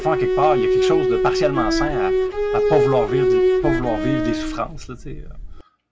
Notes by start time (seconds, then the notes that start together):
0.00 F#4
1.54 E4
1.90 F#4
2.31 G#4
3.08 F#4
3.62 E4
3.83 D#4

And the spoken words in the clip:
fond, quelque part, il y a quelque chose de partiellement sain à, à pas vouloir vivre, des- souffrances. Là, sais.